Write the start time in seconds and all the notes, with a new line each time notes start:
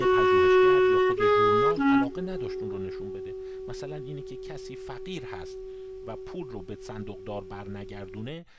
0.00 F#4
1.17 G#4
1.76 C#4
2.04 F#4